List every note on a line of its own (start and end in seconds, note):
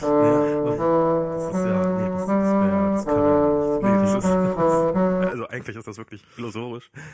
0.01 0.77 D3
0.77 1.52 E3
1.52 2.26 F#3
2.26 3.02 G3
3.05 3.81 D3
3.81 4.19 G3
4.22 4.55 F#3
4.55 4.93 E3
4.93 5.31 F#3